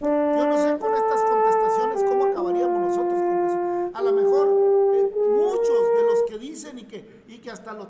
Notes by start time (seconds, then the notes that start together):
0.01 D4
0.80 A4
1.94 G4
2.36 F4
3.98 G4
5.11 G#4
5.51 A#4